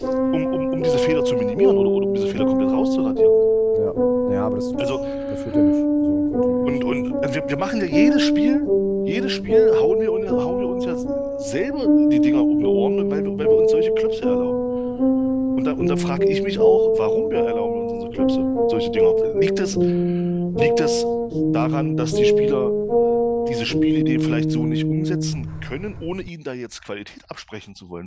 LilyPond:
\new Staff \with { instrumentName = "tuba" } { \time 4/4 \tempo 4 = 76 c'4 b4 g4 c'4 | a4 b4 cis'4 d'4 | b4 cis'4 d'4 g4 | a4 b4 cis'4 d'4 |
g4 a4 b4 c'4 | f8 g8 a4 ais4 c'8 ais8 | a8 g8 f4 ais4 dis4 | gis4 ais4 dis2 | }